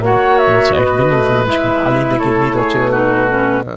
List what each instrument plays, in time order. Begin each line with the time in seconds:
0.00 bassoon A#3, clarinet F#4, oboe C#5, flute F#5
0.38 flute E5
0.72 bassoon B3, oboe B4, flute D#5
1.09 bassoon A3
1.45 bassoon G#3, clarinet E4, flute E5
2.18 bassoon A3, oboe A4, flute C#5
2.55 oboe G#4
2.90 clarinet D#4, oboe F#4, flute B4
3.28 clarinet C#4